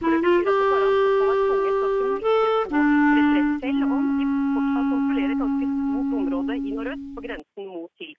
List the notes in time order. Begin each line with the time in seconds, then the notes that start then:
0.01 E4
0.21 F4
0.43 G4
2.21 A4
2.70 D4
3.59 C#4